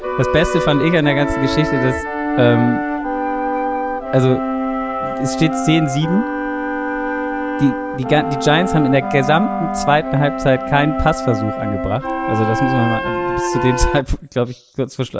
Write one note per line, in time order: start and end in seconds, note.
0.00 0.99 B3
0.00 1.00 F#4
0.00 1.02 B4
0.00 1.00 D5
0.99 1.99 C#4
0.99 2.00 E4
0.99 3.00 A4
0.99 2.02 E5
2.00 4.00 D4
2.00 3.01 D4
2.00 3.03 F#5
3.00 4.01 B3
3.00 12.00 G4
3.00 4.00 G5
4.00 5.98 C4
4.00 6.00 C4
4.00 5.50 E5
5.50 6.00 F5
5.98 8.00 B3
5.98 7.98 D4
5.98 8.01 G5
8.01 9.00 A3
8.01 8.99 C4
8.01 9.98 F5
8.99 10.00 G3
8.99 9.99 B3
9.98 11.99 C4
9.98 13.00 C4
9.98 11.98 E5
12.00 13.01 E4
12.00 13.50 C5
12.00 13.02 G5
13.00 14.00 F4
13.00 14.01 F4
13.00 14.01 A5
13.51 14.01 B4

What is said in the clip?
Das Beste fand ich an der ganzen Geschichte, dass, ähm, also, es steht 10-7. Die, die, die Giants haben in der gesamten zweiten Halbzeit keinen Passversuch angebracht. Also, das muss man mal, bis zu dem Zeitpunkt, glaube ich, kurz vor Schluss.